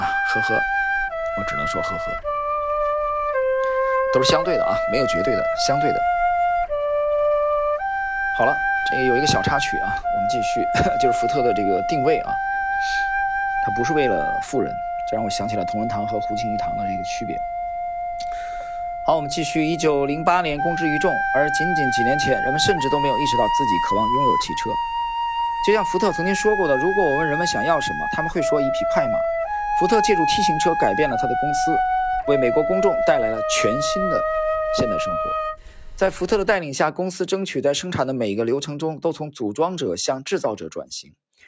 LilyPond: \new Staff \with { instrumentName = "flute" } { \time 4/4 \tempo 4 = 54 g''4 e''4 d''4 c''4 | e''4 f''4 d''4 g''4~ | g''4 f''2 g''4~ | g''4 f''2.~ |
f''2~ f''8 g''4.~ | g''8 ais''4 b''8 ais''4. gis''8~ | gis''4. e''4 gis''4. | fis''4 e''4 dis''2 | }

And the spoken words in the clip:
呵呵，我只能说呵呵，都是相对的啊，没有绝对的，相对的。好了。这有一个小插曲啊，我们继续， 就是福特的这个定位啊，它不是为了富人，这让我想起了同仁堂和胡庆余堂的这个区别。好，我们继续。一九零八年公之于众，而仅仅几年前，人们甚至都没有意识到自己渴望拥有汽车。就像福特曾经说过的：“如果我问人们想要什么，他们会说一匹快马。” 福特借助 T 型车改变了他的公司，为美国公众带来了全新的现代生活。在福特的带领下，公司争取在生产的每一个流程中都从组装者向制造者转型，